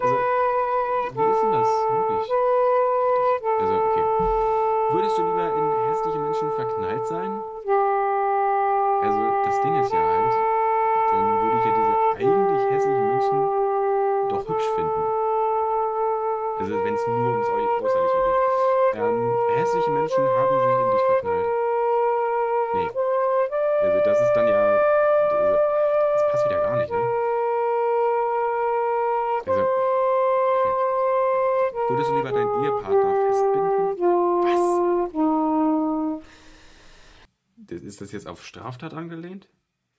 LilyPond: \new Staff \with { instrumentName = "saxophone" } { \time 4/4 \tempo 4 = 53 b'4 a'4 b'4 a'4~ | a'2~ a'8. g'4~ g'16~ | g'8. a'2 g'4~ g'16~ | g'8. a'2 ais'4 c''16~ |
c''8. ais'4 c''4 ais'4~ ais'16~ | ais'16 c''8 d''2. ais'16~ | ais'2 c''2 | ais'8 gis'8 g'4 f'4 dis'4 | }